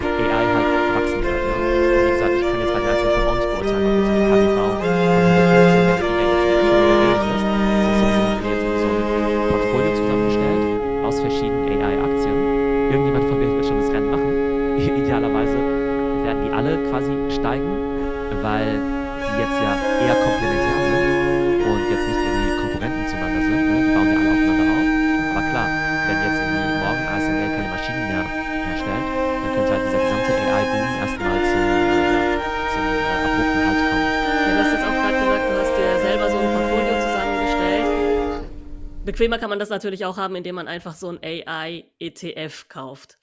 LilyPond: <<
  \new Staff \with { instrumentName = "violin" } { \time 4/4 \tempo 4 = 50 ais'4 c''4 d''4 dis''4 | f''4 d''4 dis''4 c''4~ | c''4 f''2.~ | f''1 |
gis''2 ais''4 g''4~ | g''1~ | g''4 gis''4 f''4 g''4~ | g''2 f''2 | }
  \new Staff \with { instrumentName = "violin" } { \time 4/4 f'2 ais'2 | c''4 ais'2 gis'4~ | gis'1~ | gis'1 |
cis''8 c''8 cis''4 ais'2~ | ais'1 | c''2 ais'2~ | ais'4 c''2 ais'8 gis'8 | }
  \new Staff \with { instrumentName = "viola" } { \time 4/4 d'4 f'2 g'4 | gis'4 f'4 dis'2~ | dis'4 cis'2.~ | cis'1~ |
cis'8 dis'8 f'2 dis'4~ | dis'1~ | dis'2 f'4 dis'4~ | dis'2. d'4 | }
  \new Staff \with { instrumentName = "cello" } { \time 4/4 ais4 a4 ais4 g4 | f4 ais8 gis8 g4 gis4 | gis,4 cis2.~ | cis2. cis'4~ |
cis'4 cis4 d'4 dis'4~ | dis'4 dis2 dis'4 | c'2 d'4 dis'4~ | dis'8 d'8 c'8 ais8 gis4 ais4 | }
>>